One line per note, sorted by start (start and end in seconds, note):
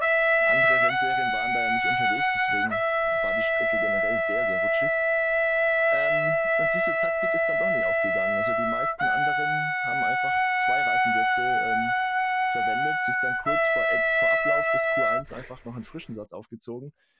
0.00 0.89 E5
0.89 2.68 F#5
2.70 8.97 E5
8.98 13.45 F#5
13.45 15.24 E5